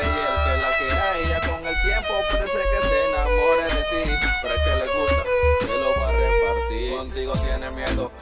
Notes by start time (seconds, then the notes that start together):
0.00 E5
1.63 F#5
2.02 D#5
2.45 C#5
3.24 B4
3.66 D#5
4.07 F#5
4.44 D#5
4.85 C#5
5.24 B4
5.68 C#5
6.07 A#4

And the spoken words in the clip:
y el que la quiere ella. Con el tiempo puede ser que se enamore de ti. Pero el que le gusta, se lo va a repartir. Contigo tiene miedo,